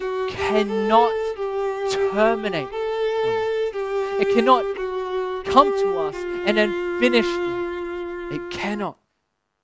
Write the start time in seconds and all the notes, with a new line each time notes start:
0.00 F#4
0.36 G4
0.68 A4
1.35 G4
2.71 A4
3.73 G4
4.76 F#4
5.44 G4
6.12 F4